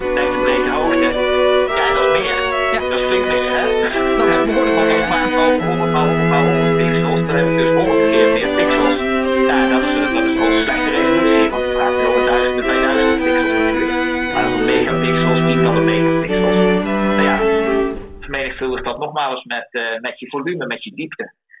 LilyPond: <<
  \new Staff \with { instrumentName = "violin" } { \time 4/4 \tempo 4 = 107 b'4. cis''8 d''4 e''4 | fis''8 e''8 dis''2 e''4 | fis''2 e''2~ | e''4 b'4 c''4 d''8 e''16 f''16 |
e''8 c''8 g''4. fis''4 e''8~ | e''8 dis''2 e''8 fis''8 g''8~ | g''8 fis''2 e''4. | b'4 d''4 e''2 | }
  \new Staff \with { instrumentName = "violin" } { \time 4/4 fis'2 b'4 ais'8 b'8 | cis''4 b'4. a'8 g'4 | c''4 b'4 gis'2~ | gis'2 a'4 g'4~ |
g'2~ g'8 c''8 b'4 | a'8 b'2 g'8 a'8 b'8~ | b'2 a'8 g'4.~ | g'4 a'4 b'4 a'8 g'8 | }
  \new Staff \with { instrumentName = "viola" } { \time 4/4 d'4. e'8 fis'4 g'4 | fis'2. e'4~ | e'4 dis'4 b2~ | b4 e'2 d'4 |
c'4. d'8 e'4 dis'8 e'8~ | e'8 fis'2 e'4.~ | e'4. dis'4 b4. | e'4 d'2 cis'4 | }
  \new Staff \with { instrumentName = "cello" } { \time 4/4 b2. ais4~ | ais4 b2 c'8 b8 | a4 b4 e2~ | e2 a4 b4 |
c'2~ c'8 a8 b8 c'8~ | c'8 b2 c'4 b8 | a8 b4 b,4 e4.~ | e4 fis4 g4 a4 | }
>>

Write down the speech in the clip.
Lengte, breedte, hoogte. Ja, en dat is meer. Ja. Dat is flink meer, hè? Dat is behoorlijk meer, ja. Want als we praten over 100 maal 100 maal 100 pixels, dan heb ik dus 100 keer meer pixels. Nou, dat is, dat is al slechte resolutie, want we praten over duizenden bij duizenden pixels natuurlijk. Het gaat over megapixels, tientallen megapixels. Nou ja, vermenigvuldig dat nogmaals met, uh, met je volume, met je diepte.